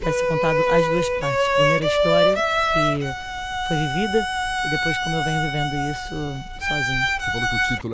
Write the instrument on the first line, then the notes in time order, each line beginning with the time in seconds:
violin
0.02 B4
1.21 C#5
1.81 D5
2.35 E5
3.01 F#5
6.60 G5
7.19 F#5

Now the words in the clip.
vai ser contado as duas partes. Primeiro, a história, que foi vivida e depois como eu venho vivendo isso sozinho. Você falou que o título